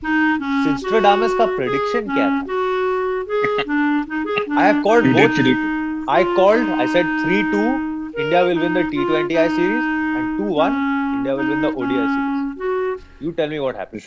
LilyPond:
\new Staff \with { instrumentName = "clarinet" } { \time 4/4 \tempo 4 = 148 dis'4 cis'4 fis'2 | gis'4 cis'4 fis'2 | gis'4 d'4 dis'8 gis'8 d'4 | dis'2. f'4 |
dis'1 | ais'4 dis'4 f'4 dis'4~ | dis'2 cis'2 | dis'4 cis'2 fis'4 | }